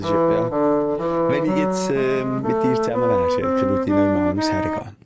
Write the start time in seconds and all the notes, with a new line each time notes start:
0.02 E3
0.50 D3
0.97 E3
1.46 F#3
1.94 G#3
2.42 A3
2.92 B3
3.40 C4
3.87 D4
4.35 D#4